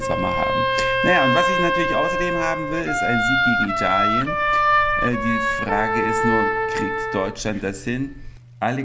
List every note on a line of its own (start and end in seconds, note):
0.00 2.83 C5
2.85 3.67 F5
3.67 4.24 E5
4.25 5.10 D5
5.11 5.67 C#5
5.67 7.37 A4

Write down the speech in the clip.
Sommer haben. Naja, und was ich natürlich außerdem haben will, ist ein Sieg gegen Italien. Äh, die Frage ist nur, kriegt Deutschland das hin? alle